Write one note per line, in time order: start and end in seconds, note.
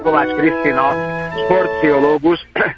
0.00 0.43 D#4
0.00 0.46 F#4
0.00 1.32 B4
0.00 0.44 F#5
0.43 0.86 E4
0.43 2.16 E4
0.43 1.30 G#5
0.88 1.31 E3
1.30 2.16 A3
1.30 2.16 C#5
1.30 2.16 A5